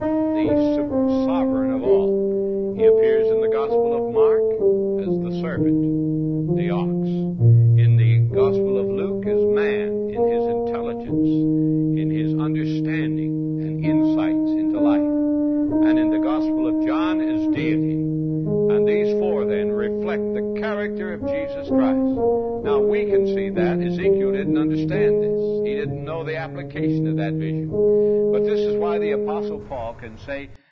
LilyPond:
\new Staff \with { instrumentName = "tuba" } { \time 4/4 \tempo 4 = 65 dis'8 d'8 c'4 g4 a4 | ais8 a8 g8 f8 dis4 f4 | ais,4 g4 gis4 ais4 | dis2. dis'4 |
d'4 dis'2 dis4 | gis2. cis'8 c'8 | ais8 gis8 g8 f8 g8 dis8 gis4 | cis4 dis4 gis2 | }